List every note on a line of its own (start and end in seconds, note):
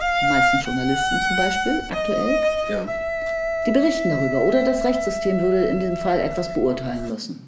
0.00 0.63 F5
0.65 1.91 F#5
1.92 2.86 D#5
2.86 7.10 E5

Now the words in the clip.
meistens Journalisten zum Beispiel aktuell, Ja. die berichten darüber. Oder das Rechtssystem würde in diesem Fall etwas beurteilen müssen.